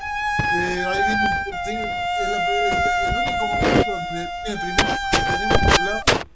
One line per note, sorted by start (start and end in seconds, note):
0.00 0.76 G#5
0.76 1.51 G5
1.51 4.53 F5
4.53 6.02 G5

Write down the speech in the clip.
Eh, ahí viene, es la- el, el único momento donde viene primero que tenemos que hablar,